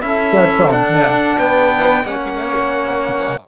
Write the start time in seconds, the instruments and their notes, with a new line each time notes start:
0.00 cello C#4, trombone E4, saxophone A4, trumpet E5
0.70 trombone D4, cello D4, trumpet F#5
1.37 cello B3, saxophone B4, trumpet G5
2.04 cello A#3, trombone C#4, saxophone C#5, trumpet F#5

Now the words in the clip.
Sir Tom, yeah. And it was over 30 million, bless his heart.